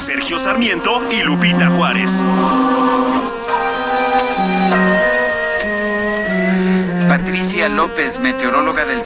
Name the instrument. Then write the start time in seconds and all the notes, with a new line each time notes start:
cello
0.00 C#4
0.30 C4
0.64 A#3
1.24 F3
1.87 F#3
2.50 B3
3.14 A#3
3.75 B3
4.36 F#3
4.99 B3
5.30 A#3
5.62 G#3
6.27 F#3
6.87 F3
7.20 F#3
7.51 G#3
7.84 A#3
8.13 C4
8.74 A#3